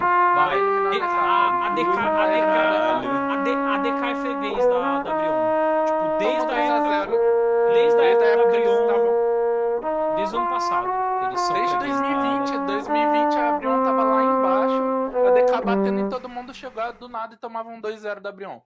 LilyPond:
\new Staff \with { instrumentName = "trombone" } { \time 4/4 \tempo 4 = 119 f'4 g'4 f'2 | dis'2 cis'2~ | cis'4 b8 cis'8 dis'2~ | dis'4 d'4 ais2~ |
ais2.~ ais8 dis'8~ | dis'8 f'4 fis'4 f'4 cis'8~ | cis'4. d'4. c'4~ | c'2 b4 g4 | }